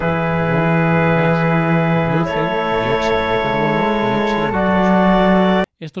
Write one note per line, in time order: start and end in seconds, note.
0.00 2.27 E3
0.00 4.52 E4
0.00 2.26 G#4
0.00 2.25 B4
2.25 3.41 A3
2.25 5.64 A4
2.25 4.52 C#5
3.41 4.52 G#3
4.52 5.64 F#3
4.52 5.64 F#4
4.52 5.64 D5